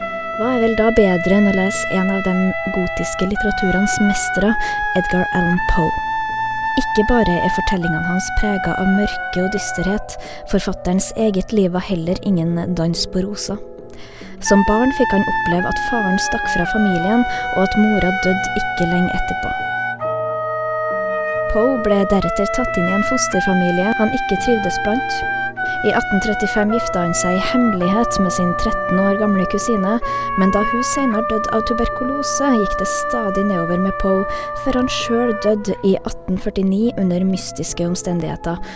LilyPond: \new Staff \with { instrumentName = "trumpet" } { \time 4/4 \tempo 4 = 54 e''2. fis''4 | gis''4 a''2 fis''4~ | fis''4 e''2.~ | e''4 a''4 gis''4 fis''4~ |
fis''2 dis''2 | e''4 g''2 fis''4 | e''4 d''2 cis''4 | d''1 | }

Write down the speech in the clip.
Hva er vel da bedre enn å lese en av de gotiske litteraturens mestere, Edgar Allan Poe? Ikke bare er fortellingene hans prega av mørke og dysterhet, forfatterens eget liv var heller ingen dans på rosa. Som barn fikk han oppleve at faren stakk fra familien, og at mora døde ikke lenge etterpå. Poe ble deretter tatt inn i en fosterfamilie han ikke trivdes blant. I 1835 gifta han seg i hemmelighet med sin 13 år gamle kusine, men da hun senere døde av tuberkulose, gikk det stadig nedover med Poe, før han sjøl døde i 1849 under mystiske omstendigheter,